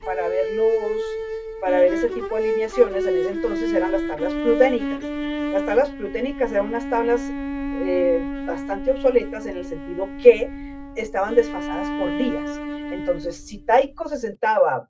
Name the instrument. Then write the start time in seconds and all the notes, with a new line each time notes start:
viola
0.02 A4
1.66 D4
1.87 E4
2.08 F#4
2.19 G4
2.29 A4
2.72 G4
2.90 F#4
3.32 E4
4.19 D4
4.78 C#4
5.01 D4
5.82 C#4
11.27 D4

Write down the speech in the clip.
para ver los, para ver ese tipo de alineaciones en ese entonces eran las tablas pluténicas. Las tablas pluténicas eran unas tablas eh, bastante obsoletas en el sentido que estaban desfasadas por días. Entonces, si Taiko se sentaba,